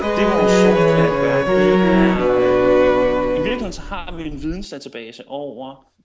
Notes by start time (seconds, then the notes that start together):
0.00 G#3 G#4 B4 D#5
0.40 F#3
0.75 E3 C#5
1.11 C#3
1.45 F#3 F#4 A#4
1.82 E4
2.16 B2 D4 F#4 B4